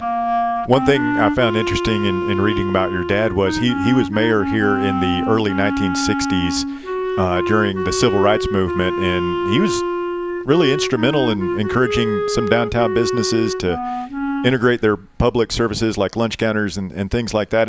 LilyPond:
\new Staff \with { instrumentName = "clarinet" } { \time 4/4 \tempo 4 = 132 ais4. c'8 d'4 f'4~ | f'2.~ f'8 dis'8 | cis'4 dis'8 cis'8 c'2 | cis'2. fis'4 |
f'4 fis'2 f'4~ | f'2. fis'4 | dis'4 f'8 fis'8 gis'2 | fis'2 b4 cis'4 | }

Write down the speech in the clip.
One thing I found interesting in, in reading about your dad was he, he was mayor here in the early 1960s uh, during the civil rights movement, and he was really instrumental in encouraging some downtown businesses to integrate their public services like lunch counters and, and things like that.